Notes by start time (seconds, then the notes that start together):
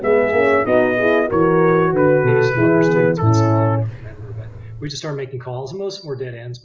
0.00 G#3 B3 G#4 E5
0.32 A#3 C#4
0.64 B3 D#4 F#4 D#5
0.97 E4 G#4
1.26 E3 F#4 A#4 C#5
1.92 D3 B4
2.23 B2 A4
2.54 E3 E4 G#4
2.87 B3
3.17 A2 E4 A4
3.23 C#4